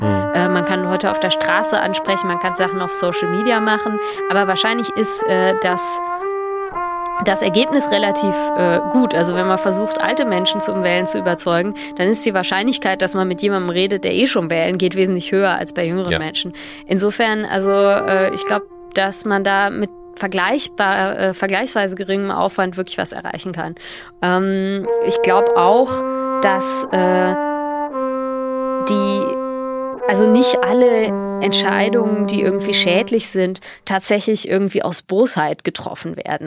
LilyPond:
\new Staff \with { instrumentName = "trombone" } { \time 4/4 \tempo 4 = 58 d'4 dis'4 f'8 g'8 gis'4 | g'4 a'8 f'8 g'8 f'8 dis'8 d'8~ | d'4 dis'2 d'4~ | d'1~ |
d'4 g'4 f'2~ | f'1 | ais4 c'4 d'4 c'4~ | c'4 b4 g2 | }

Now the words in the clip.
Mhm. Äh, man kann Leute auf der Straße ansprechen, man kann Sachen auf Social Media machen. Aber wahrscheinlich ist äh, das das Ergebnis relativ äh, gut. Also wenn man versucht, alte Menschen zum Wählen zu überzeugen, dann ist die Wahrscheinlichkeit, dass man mit jemandem redet, der eh schon wählen geht, wesentlich höher als bei jüngeren ja. Menschen. Insofern, also äh, ich glaube, dass man da mit vergleichbar, äh, vergleichsweise geringem Aufwand wirklich was erreichen kann. Ähm, ich glaube auch, dass äh, die, also nicht alle Entscheidungen, die irgendwie schädlich sind, tatsächlich irgendwie aus Bosheit getroffen werden.